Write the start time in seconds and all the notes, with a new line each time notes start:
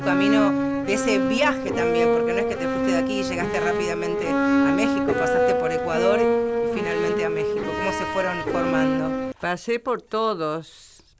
0.00 C#4
0.84 C4
1.73 A#3
2.55 C4
3.41 G#3
4.24 C#4
5.10 B3
5.91 A#3
6.75 G#3
7.63 D#4
8.49 C4